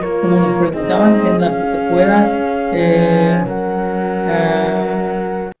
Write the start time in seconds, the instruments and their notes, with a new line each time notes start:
0.00 cello A#3, horn F4 A#4, flute C#5
0.71 cello C4, horn D#4 G#4, flute D#5
1.39 cello C#4, horn C#4, flute F5
2.77 cello F3, flute G#5
3.45 cello F#3, horn A#4, flute F#5